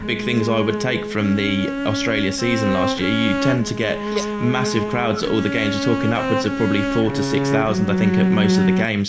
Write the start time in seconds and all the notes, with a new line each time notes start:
0.01 G#3
1.18 C#4
2.38 C4
3.00 C#4
3.58 G#3
5.26 C#4
6.15 C4
6.45 C#4
7.05 C#3
7.67 F#3